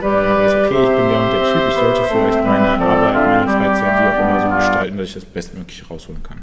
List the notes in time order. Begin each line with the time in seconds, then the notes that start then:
0.00 G3 G4 B4 D5
0.70 C3 C5 E5
1.38 C4
1.74 B3
2.08 A3 C4
2.43 G3 B4
2.78 F3 A4 D5
3.12 D3 F4 E5
3.26 F5
3.45 G3 G4 D5
3.82 A3
4.13 G2 B3
4.49 F4